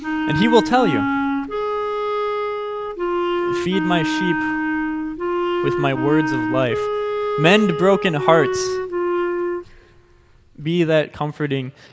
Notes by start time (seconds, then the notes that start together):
0.00 D#4
0.71 C#4
1.47 G#4
2.96 F4
3.68 D#4
5.16 F4
5.91 D#4
6.66 G#4
8.14 F#4
8.88 F4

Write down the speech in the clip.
and he will tell you. Feed my sheep with my words of life, mend broken hearts, be that comforting